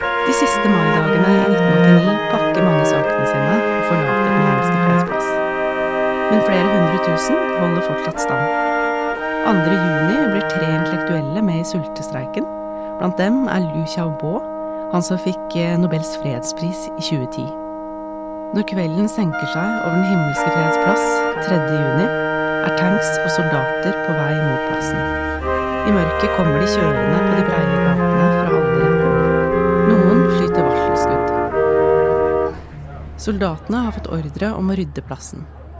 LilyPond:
<<
  \new Staff \with { instrumentName = "clarinet" } { \time 4/4 \tempo 4 = 59 cis''4 dis''4. cis''8 c''4~ | c''4 dis''2. | f''4 g''2 gis''4~ | gis''1~ |
gis''2. f''4~ | f''4 g''2.~ | g''4 dis''2 cis''8 c''8 | ais'4 gis'2 g'4 | }
  \new Staff \with { instrumentName = "trumpet" } { \time 4/4 ais'2 gis'8 g'8 gis'4~ | gis'4 g'2. | ais'2. b'4~ | b'1~ |
b'1 | ais'1~ | ais'4 c''4. ais'4 gis'8 | g'2 f'4 dis'4 | }
  \new Staff \with { instrumentName = "trombone" } { \time 4/4 f'4 ais4 dis'2 | f'4 dis'2. | d'4 dis'2.~ | dis'1~ |
dis'1 | d'4 dis'2.~ | dis'4 g'4 gis'4. f'8 | g'8 c'4. d'4 ais4 | }
  \new Staff \with { instrumentName = "cello" } { \time 4/4 ais8 gis8 g8 f8 dis4 gis4 | g8 f8 c'2. | ais4 dis'4 dis4 gis4~ | gis1~ |
gis1 | ais4 dis2. | dis'4 c'8 ais8 gis8 g8 f4 | e4 f4 ais,4 dis4 | }
>>